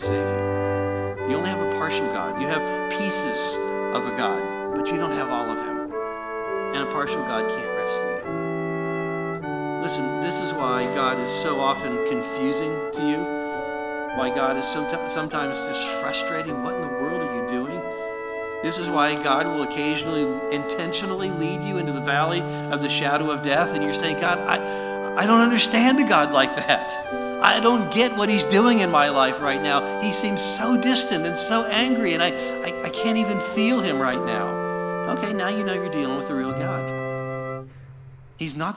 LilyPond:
<<
  \new Staff \with { instrumentName = "trumpet" } { \time 4/4 \tempo 4 = 51 g'4 b'4 d''4 b'4 | a'4 cis''4 d''4 e''4 | fis''4 e''2 fis''4 | g''4 fis''8 e''8 d''4 e''4 |
fis''4 e''4 fis''2 | g''2 a''4 g''4 | fis''4 g''2 e''4 | f''8 e''8 d''2 e''4 | }
  \new Staff \with { instrumentName = "horn" } { \time 4/4 d'4 g'4 a'4. g'8~ | g'8 fis'8 a'2 g'4 | fis'4 b'4 a'2 | b'4 cis''4 b'4 a'4~ |
a'1 | b'2 d''2 | c''4 b'4 d''4 c''4~ | c''2 b'4 c''4 | }
  \new Staff \with { instrumentName = "trombone" } { \time 4/4 b4 d'2.~ | d'4 e'4 a8 b8 cis'4 | d'2 cis'4 d'4~ | d'4 cis'4 fis'4 e'4 |
d'4 cis'4 d'2~ | d'2 fis'4 g'4 | a'4 d'4 g'2 | f'8 g'8 a'4 g'2 | }
  \new Staff \with { instrumentName = "tuba" } { \time 4/4 g,4 g4 fis4 g4 | d'4 a8 g8 fis4 e4 | d4 g4 a4 d'8 cis'8 | b4 ais4 b4 cis'4 |
d'4 a4 d2 | g2 d'8 cis'8 b4 | a4 g4 b4 c'8 b8 | a8 g8 f4 g4 c4 | }
>>